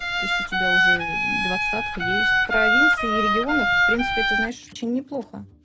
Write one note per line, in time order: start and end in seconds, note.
0.00 0.47 F5
0.51 0.99 F#5
0.99 1.98 G#5
1.99 2.49 F#5
2.49 2.96 F5
2.96 3.46 D#5
3.48 3.97 F5
3.98 4.47 G5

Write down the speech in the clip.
То есть у тебя уже двадцатка есть. Провинции и регионов, в принципе, это, знаешь, очень неплохо.